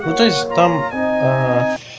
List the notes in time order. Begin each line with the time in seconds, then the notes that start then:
0.00 A#3 F#4 C#5 F#5
0.48 F4 A#5
0.91 C4 D#4 D#5 G#5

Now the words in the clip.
Ну, то есть там а,